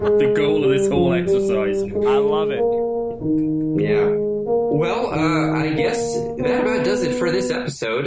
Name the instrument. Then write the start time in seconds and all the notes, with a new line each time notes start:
tuba
0.00 G#3
0.61 G3
0.95 F3
1.25 G3
1.93 G#3
2.56 A#3
3.21 D#3
3.83 G#3
4.46 A#3
5.11 D#3
5.74 A#3
6.39 B3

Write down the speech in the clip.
the goal of this whole exercise. I love it. Yeah. Well, uh, I guess that about does it for this episode.